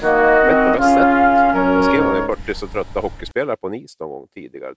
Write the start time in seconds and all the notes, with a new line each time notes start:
0.00 D#3 A#3 F#4 D#5
0.41 C4
0.76 C#3 C#4 F4 F5
1.53 F#2 A#4 C#5
1.94 G#2